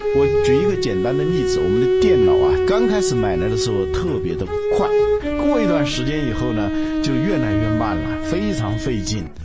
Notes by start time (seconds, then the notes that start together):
0.00 G#4
0.73 F#4
4.46 G#4
5.22 D4
5.91 D#4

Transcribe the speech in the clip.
我举一个简单的例子，我们的电脑啊，刚开始买来的时候特别的快，过一段时间以后呢，就越来越慢了，非常费劲。